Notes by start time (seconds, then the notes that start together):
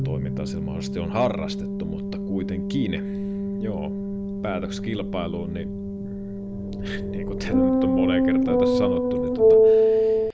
0.00 G3
7.51 C4
8.46 B3
9.37 A3